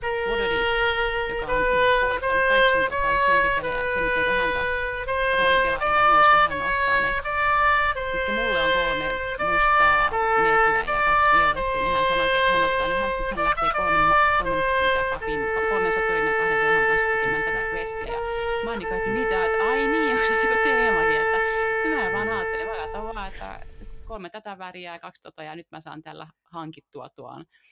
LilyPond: \new Staff \with { instrumentName = "oboe" } { \time 4/4 \tempo 4 = 83 ais'2 b'4 c''4 | cis''4 b'2 c''4 | d''4 cis''4 d''4 c''4~ | c''4 d''4 a'4 d''4 |
c''2~ c''8 d''16 e''16 d''4 | c''4 a'2.~ | a'4 ais'4 a'2~ | a'1 | }